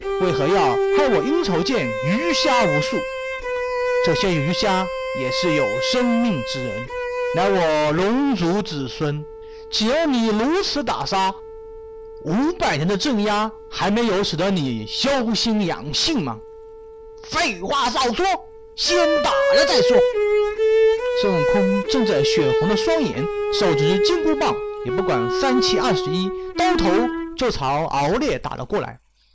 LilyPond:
\new Staff \with { instrumentName = "violin" } { \time 4/4 \tempo 4 = 70 g'2 c''2 | b'4 c''2. | b'4 a'2.~ | a'1~ |
a'1~ | a'2 d''8 cis''8 b'8 gis'8 | a'8 b'4 a'4. gis'4~ | gis'4 fis'2 e'4 | }